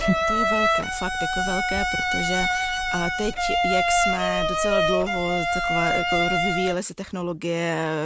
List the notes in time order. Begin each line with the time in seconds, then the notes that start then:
0.00 E5
0.82 F#5
3.36 F5
4.18 D#5
5.06 F5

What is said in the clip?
to je velké, fakt jako velké, protože teď, jak jsme docela dlouho taková, jako vyvíjely se technologie,